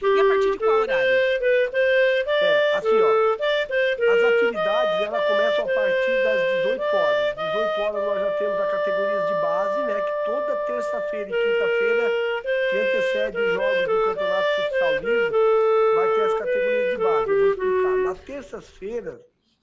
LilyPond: \new Staff \with { instrumentName = "clarinet" } { \time 4/4 \tempo 4 = 106 g'4 a'8 c''4 b'8 c''4 | d''4 a'4 d''8 c''8 ais'4 | dis''4 d''4 c''2 | d''4 dis''4 d''2~ |
d''1 | ais'2 c''4. ais'8 | c''8 a'8 d''4 c''8 ais'8 a'4~ | a'4 b'4 a'8 g'8 fis'4 | }